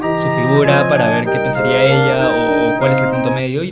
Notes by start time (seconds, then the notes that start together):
0.00 E3 G4 D#5 A#5
0.62 F3 C4 G#5
0.95 D4
1.24 G3 D#4 A#4 G5
1.55 G#3 C5 F5
1.85 A#3 D4 A#4
2.19 D#4 G5
2.46 D4
2.79 C4 C5 F5
3.12 G5
3.25 G#5